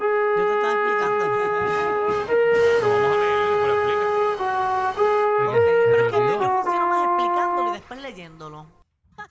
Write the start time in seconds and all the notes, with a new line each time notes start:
0.00 G#4
2.27 A#4
2.81 G#4
4.38 F#4
4.97 G#4
5.52 A#4
6.12 G#4
6.39 F#4
6.65 F4